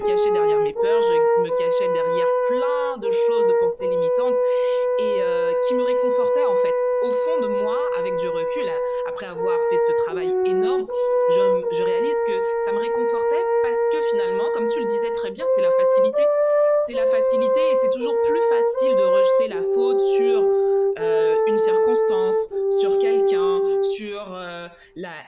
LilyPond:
\new Staff \with { instrumentName = "horn" } { \time 4/4 \tempo 4 = 80 gis'4 ais'4 b'2 | ais'4 b'2.~ | b'1~ | b'8 ais'4 fis'4 b'4 ais'8~ |
ais'1~ | ais'8 c''4 d''4 c''4. | ais'4 c''4 g'2 | a'2 g'2 | }